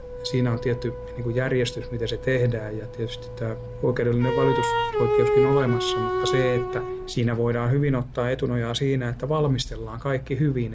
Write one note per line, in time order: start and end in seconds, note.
0.00 4.21 B4
4.21 4.93 A#4
4.93 5.66 G#4
5.66 7.12 F#4